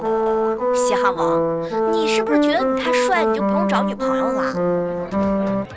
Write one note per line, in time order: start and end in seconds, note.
0.00 0.57 A3
0.57 1.14 B3
1.14 1.69 E3
1.69 2.26 A3
2.27 2.56 D4
2.57 2.82 C4
2.82 3.10 B3
3.14 3.37 A3
3.37 3.94 G3
3.98 4.52 C4
4.52 5.09 F3
5.11 5.65 G3